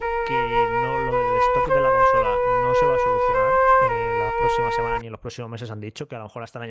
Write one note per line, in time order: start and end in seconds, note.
0.01 1.11 A#4
1.11 1.66 B4
1.68 2.23 C5
2.23 3.34 B4
3.34 3.88 C5
3.88 4.99 A#4